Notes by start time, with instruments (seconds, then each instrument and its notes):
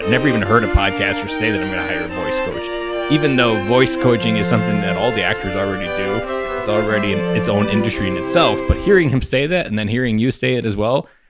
0.00 cello C4, viola D#4, violin A4 D#5
0.20 violin G4
0.42 cello D4, viola D4, violin F4 F5
0.84 cello A#3, violin A#4
1.26 viola D#4, cello D#4, violin G5
1.67 cello D4
2.08 cello C4, violin C5 A5
2.51 cello A#3, viola F4, violin D5 A#5
2.92 violin G5
3.35 cello C4, violin C5
3.74 viola E4
3.98 violin F5
4.18 cello F3, viola A4
4.99 cello F4
5.41 cello D4, violin D5
5.83 cello B3, viola G4, violin G5
6.05 violin F5
6.22 cello C4, violin C5 E5
6.47 cello B3
6.64 cello A3, viola F4, violin F5
6.88 cello G3, viola G4, violin E5
7.07 cello F3, viola A4, violin D5
7.52 cello G3, viola G4, violin B4
7.71 viola F4
7.91 cello C3, viola E4, violin G4 C5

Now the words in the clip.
I've never even heard a podcaster say that I'm going to hire a voice coach, even though voice coaching is something that all the actors already do. It's already in its own industry in itself. But hearing him say that and then hearing you say it as well,